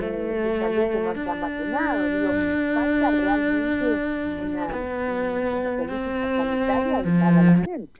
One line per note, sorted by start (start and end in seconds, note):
0.00 1.15 A3
1.15 4.68 D4
4.71 5.88 B3
5.88 7.04 C4
7.04 7.63 F3